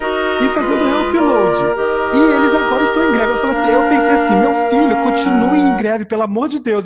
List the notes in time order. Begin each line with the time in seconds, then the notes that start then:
0.00 D#4 F#4 A#4 D#5
0.58 G#3 F4 B4
1.14 A#3 A#4 D5
1.74 D#3 G4 D#5
3.48 A#3 D4 F5
4.70 C#4
5.23 F#3 F#5